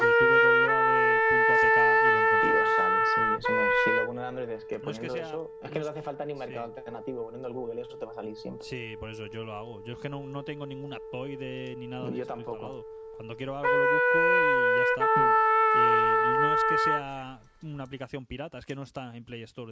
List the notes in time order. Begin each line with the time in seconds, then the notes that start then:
0.00 A#4
0.67 A4
3.43 B4
4.07 A4
13.63 B4
14.99 A4